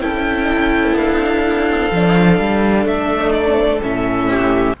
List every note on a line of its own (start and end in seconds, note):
0.00 0.95 C#4
0.00 1.91 E4
0.00 4.28 A4
0.00 0.96 G5
0.95 1.90 D4
0.95 2.87 F5
1.91 2.38 F3
1.91 3.81 D4
2.38 2.85 G3
2.85 3.81 A3
2.85 3.32 E5
3.32 3.79 D5
3.81 4.74 A2
3.81 4.74 C#4
3.81 4.74 E5
4.28 4.74 G4